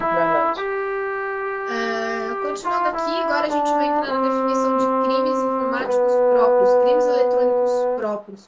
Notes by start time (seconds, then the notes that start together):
0.00 E4
0.57 G4
2.64 F4
2.93 E4
3.48 D4
4.09 C4
5.85 B3